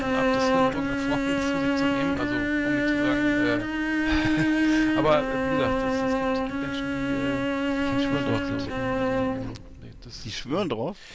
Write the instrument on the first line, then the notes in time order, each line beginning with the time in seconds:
cello
0.00 C4
0.72 C#4
2.18 D4
3.60 D#4
5.07 C4
6.49 C#4
8.69 C4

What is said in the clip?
von ab, das in irgendeiner Form zu sich zu nehmen. Also um nicht zu sagen, äh, aber äh, wie gesagt, es, es gibt, gibt Menschen, die äh, Ich hab's schwören drauf, glaube ich. Ne? Also ähm, nee, das Die schwören drauf?